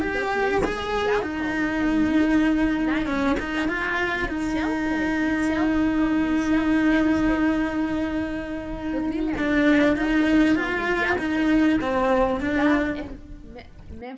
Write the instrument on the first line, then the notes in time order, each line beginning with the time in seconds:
cello
0.00 G4
0.64 G#4
1.22 D#4
3.05 C#4
3.39 D#4
3.68 F4
4.28 D#4
9.36 D4
9.96 D#4
10.55 F4
11.18 D#4
11.80 C4
12.40 D4